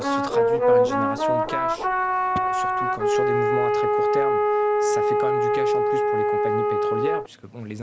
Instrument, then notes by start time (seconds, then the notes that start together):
trombone
0.00 C#4
0.31 A#3
0.58 B3
0.88 C#4
1.17 D#4
1.48 E4
1.83 F#4
2.99 G#4